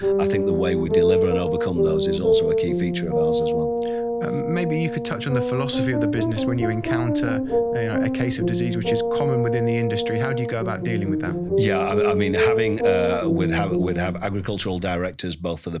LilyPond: \new Staff \with { instrumentName = "tuba" } { \time 4/4 \tempo 4 = 136 g2 a4 ais4 | g4 a4 f4 ais4~ | ais1 | b4 c'8 d'8 e'8 c'8 f'8 e'8 |
d'8 c'8 ais4 c'4 f4 | ais1 | fis8 f8 dis8 f8 g4 gis4 | a4 ais4 e4 f4 | }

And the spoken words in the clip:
I think the way we deliver and overcome those is also a key feature of ours as well. Um, maybe you could touch on the philosophy of the business when you encounter uh, you know, a case of disease which is common within the industry. How do you go about dealing with that? Yeah, I, I mean, having uh, would have would have agricultural directors both for the